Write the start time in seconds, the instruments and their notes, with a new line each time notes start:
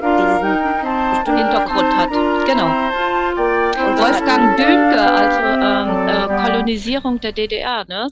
0.00 bassoon D4, clarinet F4, oboe A#4, flute F5
0.41 clarinet D#4, bassoon D#4, flute G5
0.62 clarinet D4
0.76 clarinet D#4
0.82 clarinet C4, oboe C5, flute A5
1.24 clarinet D4, bassoon D4, oboe A#4, flute G5
1.66 bassoon C4, clarinet D#4, oboe C5, flute A5
2.07 bassoon D4, clarinet F4, oboe A#4, flute A#5
2.51 clarinet C4, bassoon E4, oboe C5
2.90 bassoon F4, clarinet F4, flute A5
3.35 bassoon A#3, oboe D5, flute G5
3.75 bassoon C4, clarinet E4, oboe C5
3.96 oboe A#4
4.17 bassoon C#4, oboe A4, flute A5
4.58 clarinet D4, bassoon D4, flute F5
5.00 bassoon B3, oboe G4
5.40 clarinet C4, bassoon C4, flute E5
5.83 bassoon F#3, oboe A4, flute D5
6.25 bassoon G3, clarinet B3, oboe G4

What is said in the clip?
diesen bestimmten Hintergrund hat. Genau. Und Wolfgang Dümke, also ähm, äh, Kolonisierung der DDR, ne?